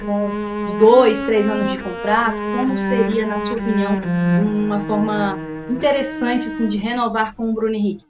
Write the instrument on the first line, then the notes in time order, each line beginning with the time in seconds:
cello
0.00 G#3
0.90 C#4
1.33 C4
1.80 A#3
2.24 G#3
2.67 G3
3.13 G#3
3.57 G3
4.04 F3
4.46 D#3
5.84 D#4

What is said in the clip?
com dois, três anos de contrato? Como seria, na sua opinião, uma forma interessante assim de renovar com o Bruno Henrique?